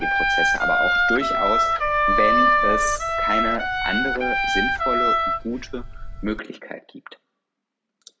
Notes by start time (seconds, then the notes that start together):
0.00 G5
0.59 F5
1.19 E5
1.79 D5
2.98 E5
3.58 F#5
4.20 G5
4.79 E5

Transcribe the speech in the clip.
die Prozesse aber auch durchaus, wenn es keine andere sinnvolle und gute Möglichkeit gibt.